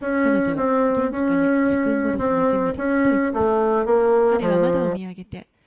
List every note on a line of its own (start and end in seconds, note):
0.01 0.56 C#4
0.56 1.11 C4
1.11 2.18 C#4
2.18 2.73 C4
2.77 3.32 C#4
3.33 3.85 A3
3.85 4.40 A#3
4.41 4.96 F3